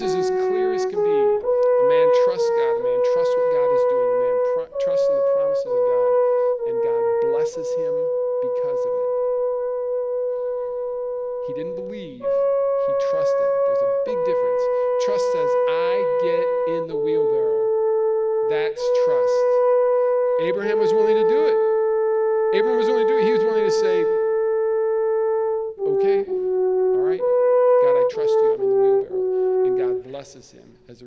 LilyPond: \new Staff \with { instrumentName = "horn" } { \time 4/4 \tempo 4 = 64 fis'4 gis'8 b'4 ais'8 b'4~ | b'4 cis''4 b'4 ais'4 | b'1~ | b'4 cis''2 b'4~ |
b'2 a'2 | b'2 a'2~ | a'2.~ a'8 g'8 | fis'4 b'4 a'8 g'8 fis'4 | }